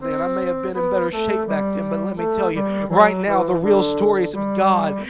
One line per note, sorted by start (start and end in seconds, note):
0.00 0.72 C4
0.73 1.09 B3
1.11 1.47 A3
1.47 2.16 G3
2.16 2.52 A3
2.54 2.89 G3
2.89 3.25 F#3
3.25 3.61 E3
3.61 4.33 D3
4.33 5.06 G3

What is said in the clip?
then. I may have been in better shape back then. But let me tell you, right now, the real stories of God